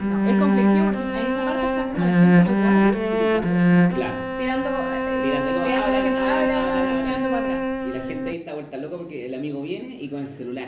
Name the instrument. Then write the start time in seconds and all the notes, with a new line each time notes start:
cello
0.00 G3
0.93 C4
1.97 F3
2.45 G3
2.93 A3
3.43 F3
3.90 C4